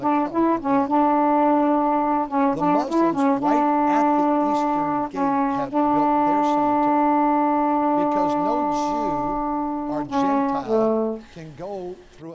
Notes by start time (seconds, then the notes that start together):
0.00 D4
0.30 E4
0.59 C#4
0.87 D4
2.27 C#4
2.56 D4
2.87 E4
3.12 C#4
3.39 D4
5.10 C#4
5.68 D4
10.06 C#4
10.62 A3